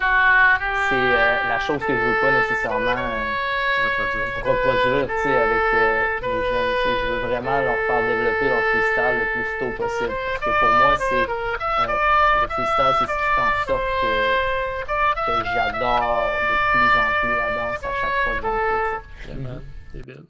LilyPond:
\new Staff \with { instrumentName = "oboe" } { \time 4/4 \tempo 4 = 101 fis'4 g'2 a'4~ | a'8 b'8 cis''2~ cis''8 b'8~ | b'8 a'2 b'4.~ | b'8 a'2.~ a'8~ |
a'8 ais'8 c''8 d''4 c''8 ais'8 e''8 | d''4 e''4 d''4 c''4~ | c''4 d''8 e''8 f''8 e''8 d''4~ | d''2 cis''4 a'4 | }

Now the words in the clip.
c'est euh, la chose que je veux pas nécessairement euh, reproduire. avec euh, mes jeunes. Je veux vraiment leur faire développer leur freestyle le plus tôt possible. Parce que pour moi, c'est le freestyle, c'est ce qui fait en sorte que, que j'adore de plus en plus la danse à chaque fois que j'en fais. tu sais. Yeah, man. Débile.